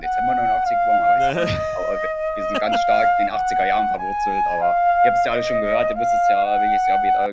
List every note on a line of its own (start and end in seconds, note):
0.00 0.65 F#5
0.65 1.31 F5
1.32 2.63 D#5
2.63 3.28 F5
3.30 3.96 F#5
3.97 4.61 G#5
4.61 5.27 F5
5.28 5.94 D#5
5.94 6.43 F5
6.44 7.26 F#5